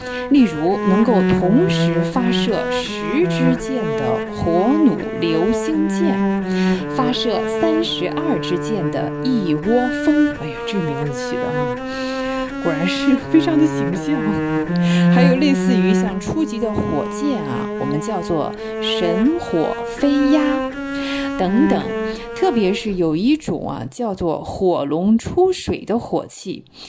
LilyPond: \new Staff \with { instrumentName = "cello" } { \time 4/4 \tempo 4 = 84 b8 ais8 gis8 fis8 e4 fis8 b8 | gis8 e8 a4 gis4 a4 | g4 fis8 d8 a4 d4~ | d4. d'4 ais4 b8~ |
b8 c'4 cis'4 cis4 dis8~ | dis8 f4 fis4 gis4.~ | gis2 a4 ais4 | c'4 cis'4 g8 a8 ais4 | }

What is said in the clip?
例如能够同时发射十支箭的火弩流星箭，发射三十二支箭的一窝蜂。哎呀，这个名字起的啊，果然是非常的形象。还有类似于像初级的火箭啊，我们叫做神火飞鸦等等。特别是有一种啊，叫做火龙出水的火器，